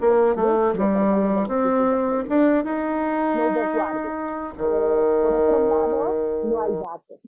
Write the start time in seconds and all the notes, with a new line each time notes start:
0.00 A#3
0.35 A3
0.78 G3
1.47 C4
2.29 D4
2.64 D#4
4.57 D#3